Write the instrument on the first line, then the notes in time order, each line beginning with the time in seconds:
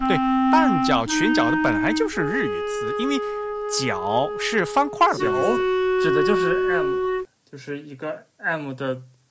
clarinet
0.00 C4
1.06 D#4
2.09 G#4
5.17 F#4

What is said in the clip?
对，半角、全角的本来就是日语词，因为角是方块的意思，指的就是 m，就是一个 m 的